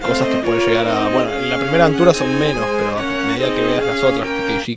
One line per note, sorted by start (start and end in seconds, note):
0.00 0.44 A3
0.00 0.43 C4
0.00 0.42 C5
0.00 0.22 F5
0.22 0.43 D#5
0.43 0.85 A#3
0.43 0.83 F4
0.43 1.06 A#4
0.43 0.85 C#5
0.83 1.27 C4
0.83 1.25 D#4
0.83 1.27 D#5
1.10 2.54 G#4
1.27 2.11 C#4
1.27 2.13 C#4
1.27 1.90 F5
1.93 2.12 F#5
2.12 2.54 C4
2.12 2.52 D#4
2.12 2.97 G#5
2.52 2.98 G#3
2.52 2.95 G#4
2.52 2.95 C5
2.95 3.37 A#3
2.95 3.37 C#4
2.95 3.37 C#5
2.95 3.39 F#5
3.37 3.79 C4
3.37 3.78 D#4
3.37 4.22 G#4
3.37 3.80 D#5
3.78 4.63 C#4
3.78 4.21 C#4
3.78 4.22 F5
4.22 4.65 A#3
4.22 4.64 A#4
4.22 4.65 G5